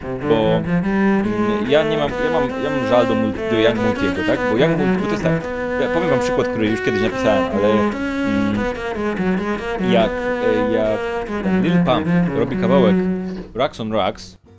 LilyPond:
\new Staff \with { instrumentName = "cello" } { \time 4/4 \tempo 4 = 144 c8 d8 e8 f8 g4 gis4 | a4 b4 c'2 | a4 b8 cis'8 dis'8 b8 e8 fis8 | gis8 e8 b2. |
fis'4 c'4 gis4 cis'4~ | cis'8 b8 ais8 gis8 fis8 gis8 ais8 fis8 | b2 ais4 gis8 fis8 | f8 dis8 f8 cis8 fis2 | }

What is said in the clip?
Bo mm, ja nie mam, ja mam, ja mam żal do, multi, do Young Multiego, tak? Bo Young Multi, bo to jest tak, ja powiem wam przykład, który już kiedyś napisałem, ale mm, jak, e, jak ten Lil Pump robi kawałek Rocks on Rocks,